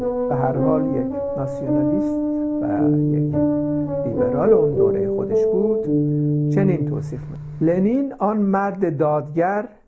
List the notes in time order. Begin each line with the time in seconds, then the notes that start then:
0.00 B3
0.57 C4
1.10 C#4
1.66 D4
2.77 D3
3.32 D4
3.86 C#4
4.16 B3
4.44 A3
4.75 G3
5.30 A3
5.84 D3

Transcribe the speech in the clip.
به هر حال یک ناسیونالیست و یک لیبرال اون دوره خودش بود چنین توصیف می لنین آن مرد دادگر